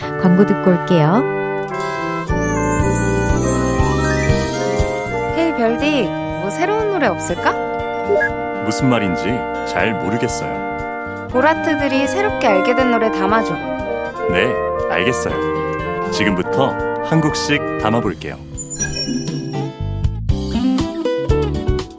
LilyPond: <<
  \new Staff \with { instrumentName = "trumpet" } { \time 4/4 \tempo 4 = 106 a'2 b'4 c''4 | d''8 c''8 b'4 dis''2 | f''2 g''2~ | g''4 f''2.~ |
f''1 | g''4 gis''8 g''8 f''4 g''4~ | g''4 f''8 dis''8 d''4 c''4~ | c''4 ais'4 d''4 dis''4 | }
  \new Staff \with { instrumentName = "horn" } { \time 4/4 fis'2 g'2 | a'4 g'2. | c''4 ais'2.~ | ais'1~ |
ais'1~ | ais'4 c''4. ais'4. | dis''8 d''8 c''4. ais'4. | a'4 ais'2. | }
  \new Staff \with { instrumentName = "trombone" } { \time 4/4 d'2. e'4 | d'2 c'4 dis'4~ | dis'4 d'4 dis'2~ | dis'4 d'2.~ |
d'1 | dis'2 f'2 | dis'4 f'2 g'4 | f'8 dis'8 d'2 g'4 | }
  \new Staff \with { instrumentName = "tuba" } { \time 4/4 d2 g4 fis8 e8 | fis4 g4 c'4. ais8 | gis4 ais4 dis2~ | dis4 ais2.~ |
ais1 | dis'8 d'8 c'4 d'4 dis'8 d'8 | c'8 ais8 a4 ais4 dis4 | f4 ais2 dis4 | }
>>